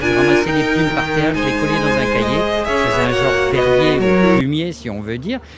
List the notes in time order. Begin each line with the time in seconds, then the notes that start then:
0.00 D4 F4 A#4 G#5
0.45 D#4 G5
0.90 D#3
1.33 G#3 C5 G#5
2.20 G#4 D#5
2.64 C#4 C#5 E5
2.91 B3
3.08 A#3 F#4 F#5
3.53 B3 B4 D#5
3.98 F#3 A#4 C#5
4.22 E4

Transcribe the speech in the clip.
Je ramassais les plumes par terre, je les collais dans un cahier. Je faisais un genre d'herbier ou plumier, si on veut dire.